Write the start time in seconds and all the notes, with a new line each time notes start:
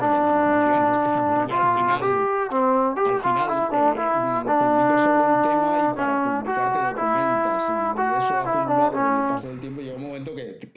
0.00 D4
1.50 F4
2.01 G4
2.50 C4
2.95 G4
3.23 F4
3.47 E4
3.70 D4
3.96 E4
4.47 D4
5.95 C#4
6.46 F#4
6.96 E4
7.97 F#4
8.45 E4
8.67 D4
8.93 C#4